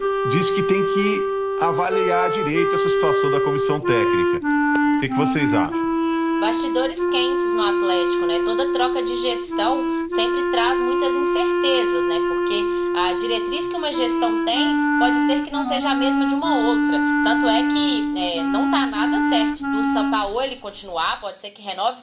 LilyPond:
\new Staff \with { instrumentName = "clarinet" } { \time 4/4 \tempo 4 = 95 g'2. a'4 | g'2 f'4 d'4 | c'8 d'8 e'2 f'4~ | f'2. e'4 |
f'1~ | f'2 e'4 d'4~ | d'8 cis'16 b16 cis'4 d'2~ | d'4 cis'4 d'4 cis'4 | }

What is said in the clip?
diz que tem que avaliar direito essa situação da comissão técnica. O que, que vocês acham? bastidores quentes no Atlético, né? Toda troca de gestão sempre traz muitas incertezas, né? Porque a diretriz que uma gestão tem pode ser que não seja a mesma de uma outra. Tanto é que é, não tá nada certo do Sampaoli continuar, pode ser que renove